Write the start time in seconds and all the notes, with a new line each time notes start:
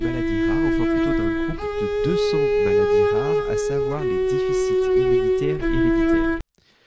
0.00 E4
1.57 G#4
3.98 F#4
5.60 E4